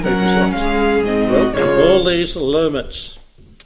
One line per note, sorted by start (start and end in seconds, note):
0.00 0.53 F#3
0.00 1.05 C#4
0.00 0.51 A#4
0.00 0.51 F#5
0.51 1.02 G#3
0.51 1.02 F5
0.57 1.28 G#4
1.02 1.53 G#2
1.02 1.53 C4
1.02 1.53 D#5
1.28 1.53 F#4
1.53 2.06 C#3
1.53 2.04 G#3
1.53 2.08 F4
1.53 2.04 C#5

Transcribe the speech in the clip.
people's lives. Well, all these allurements.